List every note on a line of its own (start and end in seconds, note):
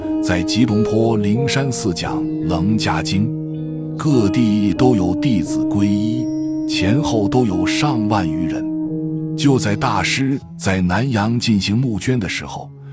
0.00 0.68 D#4
0.68 1.35 G#3
1.35 2.03 A#3
2.05 4.05 D#3
4.05 4.74 D#4
4.76 5.44 D4
5.45 6.77 D#4
6.77 7.46 D4
7.50 8.86 D#4
8.86 10.19 D#3